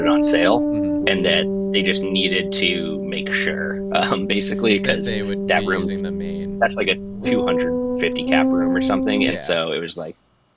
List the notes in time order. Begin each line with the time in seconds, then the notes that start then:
0.00 D4
1.02 G3
7.24 B3
8.26 C4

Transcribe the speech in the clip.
it on sale, Mm-hmm. and that they just needed to make sure, um, basically, because they would that be room's- using the main. that's like a 250 cap room or something, Yeah. and so it was like,